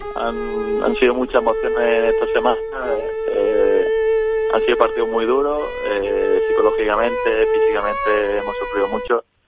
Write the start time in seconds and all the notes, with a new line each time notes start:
0.00 G#4
1.32 A4
2.81 G#4
3.00 A4
5.58 B4
6.05 A4
6.93 B4
7.36 A4
7.78 C#5
8.22 B4